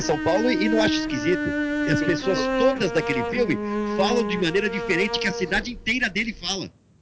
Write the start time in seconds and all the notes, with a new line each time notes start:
0.00 D#4
1.09 D4
2.21 C4
2.77 A#3
3.34 G#3
4.43 A#3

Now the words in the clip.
São Paulo e, e não acha esquisito. E as pessoas todas daquele filme falam de maneira diferente que a cidade inteira dele fala.